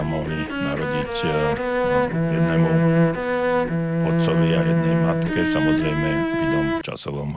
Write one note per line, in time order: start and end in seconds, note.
0.00 0.25 E4
0.27 0.50 D#4
0.50 0.76 C#4
0.79 1.05 B3
1.05 1.56 A#3
1.56 2.09 B3
2.12 3.14 E3
3.14 3.67 B3
3.68 5.26 E3
5.28 5.80 D#4
5.80 6.81 E4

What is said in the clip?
mohli narodiť jednému otcovi a jednej matke, samozrejme v inom časovom